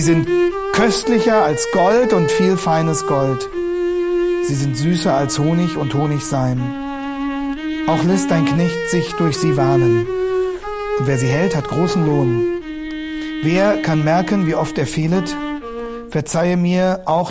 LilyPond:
\new Staff \with { instrumentName = "viola" } { \time 4/4 \tempo 4 = 119 e'8 f'8 g'4 a'4 ais'4 | a'4 g'2 f'4~ | f'4 dis'2.~ | dis'4 cis'2 dis'4 |
cis'4 ais'4 gis'8 fis'8 f'4 | fis'4 gis'4 ais'4 gis'4 | f'4 dis'2.~ | dis'2 d'4 ais4 | }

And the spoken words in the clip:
sind köstlicher als Gold und viel feines Gold. Sie sind süßer als Honig und Honigseim. Auch lässt dein Knecht sich durch sie warnen. Und wer sie hält, hat großen Lohn. Wer kann merken, wie oft er fehlet? Verzeihe mir auch